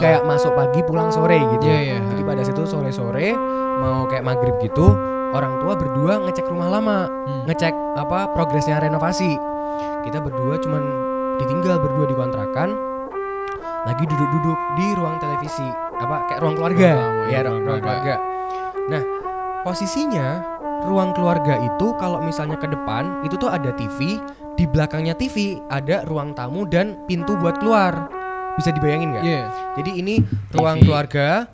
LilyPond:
\new Staff \with { instrumentName = "trombone" } { \time 4/4 \tempo 4 = 64 b4 a4 g4. c'8~ | c'8 b8 c'2. | d'2. c'4~ | c'2 g'8 e'8 f'4~ |
f'8 e'8 f'8 g'8 a'8 g'8 fis'4 | g'8 fis'8 e'4 d'2 | cis'2 d'2~ | d'4 cis'4 fis'2 | }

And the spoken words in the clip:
kayak masuk pagi pulang sore gitu. Iya, iya. Jadi pada saat itu sore-sore mau kayak maghrib gitu orang tua berdua ngecek rumah lama, Hmm. ngecek apa progresnya renovasi. Kita berdua cuman ditinggal berdua di kontrakan lagi duduk-duduk di ruang televisi apa kayak ruang keluarga Ruang tamu, ya ru- ruang ruang keluarga. keluarga. Nah posisinya ruang keluarga itu kalau misalnya ke depan itu tuh ada TV di belakangnya TV ada ruang tamu dan pintu buat keluar bisa dibayangin nggak? Iya. Jadi ini ruang TV. keluarga